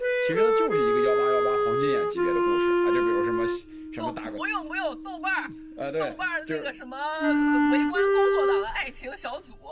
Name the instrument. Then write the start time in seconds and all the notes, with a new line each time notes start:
clarinet
0.00 B4
0.34 A4
0.69 G#4
2.15 F4
3.58 D#4
7.20 D4
7.93 G4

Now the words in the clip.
其实它就是一个幺八幺八黄金眼级别的故事啊，就比如什么什么大哥，我有我有，豆瓣儿啊，对，豆瓣儿那个什么围观工作党的爱情小组，